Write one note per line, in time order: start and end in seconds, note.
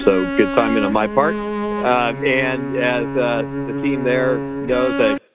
0.00 0.92 C#4
0.92 1.86 G#3
1.87 4.69 C#3
4.71 5.18 C#4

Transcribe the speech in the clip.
So good timing on my part. Um, and as uh, the team there knows, I've